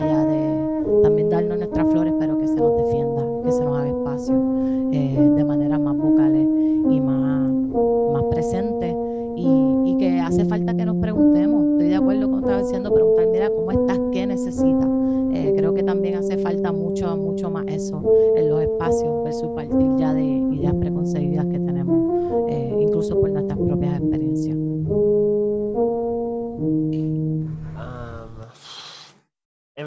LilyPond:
\new Staff \with { instrumentName = "tuba" } { \time 4/4 \tempo 4 = 70 dis'4 gis4 dis'4 ais4 | b4 c'4 d'4 dis'4 | c'4 ais2 c'4 | f4 d'4 c'8 b8 a4 |
b4 c'4 g2~ | g4 a4 ais4 c'4 | f4. e'16 f'16 ais8 gis8 g8 f8 | dis4 gis4 ais4 dis4 | }